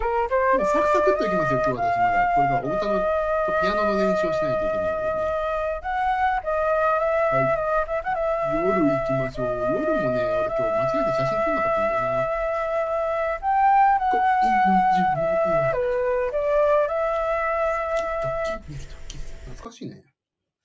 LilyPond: \new Staff \with { instrumentName = "flute" } { \time 4/4 \tempo 4 = 103 ais'8 c''8 d''4 dis''4 f''4~ | f''8 dis''2.~ dis''8~ | dis''2 fis''4 dis''4 | e''4 dis''8 e''16 fis''16 e''2 |
dis''2 e''2~ | e''2. g''4 | fis''2 e''4 b'4 | d''4 e''2. | }